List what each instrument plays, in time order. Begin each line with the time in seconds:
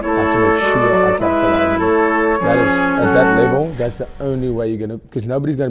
0.00 bassoon A3, clarinet E4, oboe A4, flute C#5
0.59 bassoon G#3, clarinet F#4, flute D5
0.91 bassoon F#3
1.18 bassoon G#3, clarinet E4, oboe B4, flute E5
1.78 bassoon A3, oboe A4, flute C#5
2.39 bassoon F3, clarinet C#4, oboe G#4
2.99 bassoon F#3, oboe F#4, flute A4